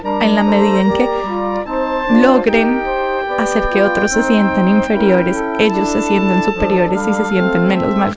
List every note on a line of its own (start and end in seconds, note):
0.00 0.43 G3
0.00 0.82 D4
0.00 0.41 A#4
0.00 1.65 A#5
0.45 0.83 A3
0.45 0.85 C5
0.83 1.22 A#3
0.83 1.25 G4
0.83 1.66 D5
1.22 1.63 G3
1.22 1.64 F4
1.64 2.05 C4
1.64 2.04 D#4
1.64 2.47 C5
1.64 2.46 A5
2.05 2.44 D4
2.05 2.46 F4
2.44 3.25 D#4
2.44 3.67 G4
2.44 2.84 A#4
2.44 5.69 G5
2.84 3.24 C5
3.27 4.08 B3
3.27 4.09 D5
3.67 4.08 F4
4.08 4.89 C4
4.08 4.89 D#4
4.08 4.90 C5
4.89 5.70 C#4
4.89 6.51 E4
4.89 5.29 A#4
5.29 8.12 A4
5.69 6.52 D4
5.69 6.90 A5
6.53 6.93 F3
6.53 7.34 D4
6.93 7.32 G3
6.93 7.73 F5
7.32 8.12 A3
7.32 8.12 C4
7.73 8.12 E5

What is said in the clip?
en la medida en que logren hacer que otros se sientan inferiores, ellos se sienten superiores y se sienten menos mal